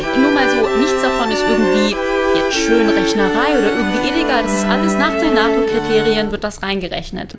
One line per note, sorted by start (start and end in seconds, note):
0.00 0.32 E4
0.00 1.24 G4
0.00 0.66 B4
0.00 0.63 G5
0.32 0.64 D4
0.63 1.27 C4
0.63 1.29 E5
0.63 1.89 A5
1.24 1.91 D4
1.24 1.87 F#4
1.24 1.59 D5
1.59 1.91 C5
1.90 2.51 E4
1.90 2.53 G4
1.90 2.52 B4
1.90 3.17 G5
2.51 3.14 C#4
2.51 3.16 E4
2.51 3.79 A4
3.16 5.05 D4
3.16 3.48 D4
3.16 4.44 F#5
3.48 3.79 C#4
3.79 4.12 B3
3.79 5.05 B4
4.15 4.43 A3
4.43 5.05 G3
4.43 5.67 E5
5.05 5.68 A3
5.05 5.68 C#4
5.05 6.33 A4
5.67 6.32 D3
5.67 6.33 A3
5.67 6.30 F#5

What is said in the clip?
nur mal so, nichts davon ist irgendwie jetzt schön Rechnerei oder irgendwie illegal. Das ist alles nach den NATO-Kriterien wird das reingerechnet.